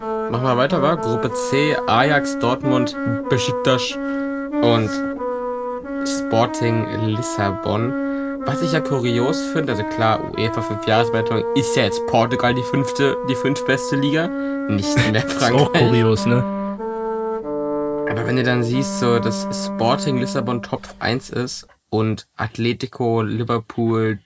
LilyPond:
\new Staff \with { instrumentName = "bassoon" } { \time 4/4 \tempo 4 = 93 a8 gis8 fis8 a8 b4 cis'4 | d'8 cis'8 b4 cis'4 d'8 cis'8 | b4 cis'4 dis'4 e'4 | cis'4 c'4 cis'4 dis'4 |
e'4 ais2 b4~ | b2 cis'4 d'8 cis'8 | b8 a8 g4 a4 d4~ | d4 g2. | }